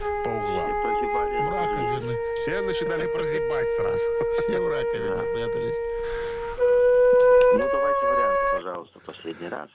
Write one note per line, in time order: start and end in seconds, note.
0.00 1.99 G#4
1.99 6.57 A#4
6.57 7.57 B4
7.57 8.59 C#5